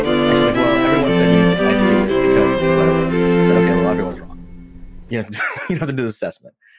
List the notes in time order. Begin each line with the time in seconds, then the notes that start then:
0.00 D3 B3 F4 D5
0.51 C3 C4 E4 E5
1.04 F3 A4 D5
1.57 G3 B3 G4
1.81 F4
2.06 C3 G3 E4 C5
2.57 E3 C4 G4
3.08 F3 F4 A4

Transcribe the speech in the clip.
And she's like, "Well, everyone said you need to. I need to do this because this is what I want to do." I said, "Okay, well, everyone's wrong. You have to, you have to do this assessment."